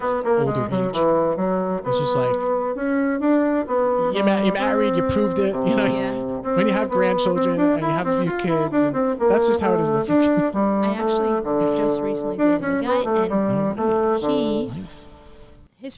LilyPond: \new Staff \with { instrumentName = "bassoon" } { \time 4/4 \tempo 4 = 131 b8 ais8 gis8 fis8 e4 fis4 | b2 cis'4 d'4 | b4 g4 c'2 | c2 c'4 b4 |
c'8 d'8 e'8 c'8 f'8 e'8 d'8 c'8 | ais4 a4 d'4 g4 | a4 d2 d'8 cis'8 | b8 a8 g4 a4 d4 | }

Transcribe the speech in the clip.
like, older age, it's just like, you're, ma- you're married, you proved it. You know, Yeah. when you have grandchildren and you have a few kids, and that's just how it is in the community. I actually just recently dated a guy, and No way. he Nice. his